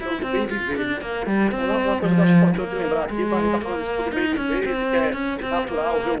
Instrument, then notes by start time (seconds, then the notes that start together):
cello
0.00 E4
0.22 C4
0.49 F4
0.76 D4
1.01 A#3
1.26 G3
1.51 C4
2.02 F3
2.57 A#3
3.10 G#3
3.61 A#3
4.11 D#4
4.36 C#4
4.65 C4
5.12 C#4
5.42 C4
5.67 A#3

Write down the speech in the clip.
que é o do bem viver, né? Uma, uma, coisa que eu acho importante lembrar aqui, então a gente está falando desse do bem viver, de que é natural ver o